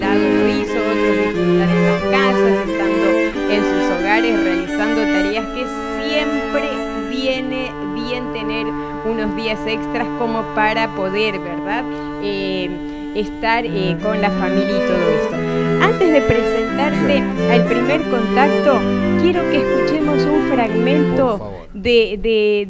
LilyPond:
<<
  \new Staff \with { instrumentName = "violin" } { \time 4/4 \tempo 4 = 90 gis'4 c''4 d''2 | c''4 g''2 fis''4 | e''2. fis''4~ | fis''1~ |
fis''1~ | fis''4 d''2 e''4~ | e''2 d''8 e''16 f''16 d''4~ | d''4 c''4 g'4 a'4 | }
  \new Staff \with { instrumentName = "violin" } { \time 4/4 dis'4 gis'4. c''8 b'4 | c''4 g'4 a'2~ | a'1~ | a'1~ |
a'1~ | a'2 b'4 gis'4 | a'4 e'4 a'8 f'8 g'4~ | g'8 f'8 e'8 f'8 g'8 e'8 f'4 | }
  \new Staff \with { instrumentName = "viola" } { \time 4/4 c'4 dis'4 f'8 gis'8 g'4 | e'4 d'4 e'4 d'4 | cis'2. d'4~ | d'1~ |
d'1~ | d'4. c'8 b8 a8 b4 | c'2.~ c'8 a8 | b4 g4 c'2 | }
  \new Staff \with { instrumentName = "cello" } { \time 4/4 gis,4 gis4 f4 g4 | a4 b4 cis'4 d'4 | a2. d4~ | d1~ |
d1~ | d8 e8 fis4 gis4 e4 | a4 g4 f8 d8 g4 | g,4 c8 d8 e8 c8 f4 | }
>>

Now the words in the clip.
lado lo hizo, otros disfrutar en las casas, estando en sus hogares, realizando tareas que siempre viene bien tener unos días extras como para poder, ¿verdad? Eh, estar eh, con la familia y todo esto. Antes de presentarte Dígame. al primer contacto, quiero que escuchemos un fragmento de, de-